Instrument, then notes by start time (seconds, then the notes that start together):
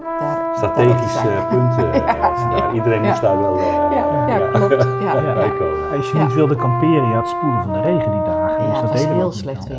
trombone
0.00 E4
2.18 F4
2.76 E4
3.24 D4
4.36 G4
6.57 F4
7.66 D#4